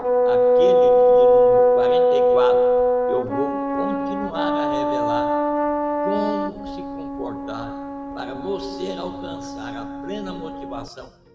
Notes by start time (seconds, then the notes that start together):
0.00 B3
3.26 C#4
4.33 D4
6.52 C#4